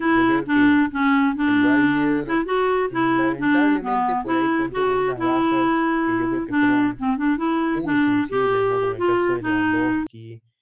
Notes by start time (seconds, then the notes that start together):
0.00 E4
0.46 D4
0.91 C#4
1.35 D4
2.25 E4
2.45 F#4
2.91 E4
3.38 D4
3.81 B3
4.24 E4
4.71 F#4
5.17 E4
6.48 D4
6.98 C4
7.17 D4
7.37 E4
7.83 D4
8.29 G4
8.96 F4
9.40 D#4